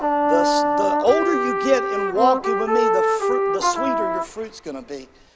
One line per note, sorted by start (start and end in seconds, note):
0.00 1.06 D4
1.08 2.14 G4
2.14 2.41 C4
2.43 2.67 G4
2.67 3.19 A4
3.19 3.59 G4
3.61 3.75 F4
3.75 4.28 E4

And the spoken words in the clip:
the, the older you get in walking with me, the, fruit, the sweeter your fruit's going to be.